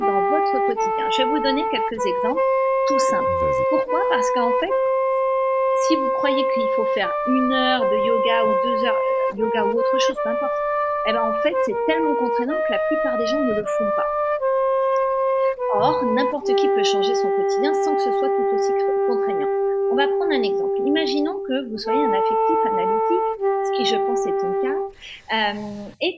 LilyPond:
\new Staff \with { instrumentName = "saxophone" } { \time 4/4 \tempo 4 = 77 g'4 a'4. b'8 c''4~ | c''4 b'4 c''2~ | c''4 d''4 c''2 | ais'8 c''8 d''4.~ d''16 c''16 ais'4 |
dis''4. d''4 c''4. | b'4 g'2.~ | g'1 | a'2 g'2 | }